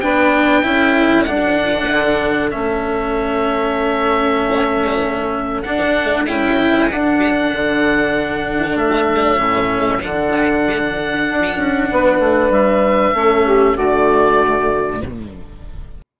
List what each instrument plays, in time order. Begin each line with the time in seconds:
0.00 bassoon B3, cello D4, saxophone B4, oboe G5
0.62 bassoon C#4, cello E4, saxophone A4
1.25 cello D4, bassoon D4, oboe F#5
1.91 bassoon D3
2.50 bassoon A3, cello C#4, oboe E5
5.62 bassoon D4, cello D4, oboe F#5
6.26 bassoon C#4, cello E4, oboe G5
6.90 bassoon D4, cello D4, oboe F#5
7.53 bassoon D3
8.75 bassoon A3, oboe E5
9.36 bassoon A2, cello C#4
10.02 bassoon D3, cello D4, oboe F#5
11.29 bassoon D4
11.57 bassoon C#4
11.91 bassoon B3, saxophone B4
12.19 bassoon A3
12.49 bassoon G3, oboe E5
13.13 bassoon A3, cello C#4, saxophone A4
13.45 saxophone G4
13.74 bassoon D3, cello A3, saxophone F#4, oboe D5